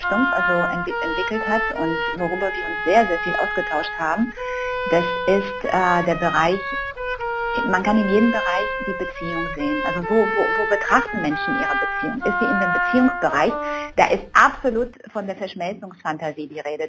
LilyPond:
\new Staff \with { instrumentName = "oboe" } { \time 4/4 \tempo 4 = 138 f'2 ais'4 a'4 | ais'4 gis'2.~ | gis'2 b'2~ | b'4 cis''4 dis''4 cis''4 |
b'8 ais'4. c''2~ | c''4 cis''4 c''4 a'4~ | a'4 ais'8 gis'8 g'2 | f'2~ f'8 dis'8 d'4 | }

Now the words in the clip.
Stumpf also ent entwickelt hat und worüber wir uns sehr, sehr viel ausgetauscht haben. Das ist äh, der Bereich, man kann in jedem Bereich die Beziehung sehen. Also wo, wo, wo betrachten Menschen ihre Beziehung? Ist sie in dem Beziehungsbereich? Da ist absolut von der Verschmelzungsfantasie die Rede.